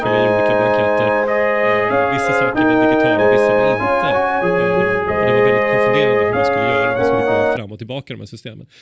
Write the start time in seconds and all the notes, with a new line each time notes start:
0.00 G#3 D#4 C5 G#5
1.27 G#4 D#5
1.89 C#4 C#5 F5
2.22 C5
2.54 D#4 A#4 G5
3.15 G#3 C5 G#5
3.79 C#4 F4 C#5
4.12 F#4
4.41 F3 G#4
4.74 F#3
5.06 G#3 C5 D#5
6.32 C#4 C#5 F5
6.95 A#3 C#4 F#5
7.26 D#4